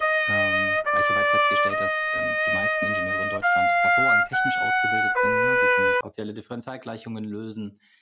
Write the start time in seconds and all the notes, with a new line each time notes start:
0.00 D#5
0.85 D5
1.69 D#5
3.42 F5
4.32 F#5
5.15 B4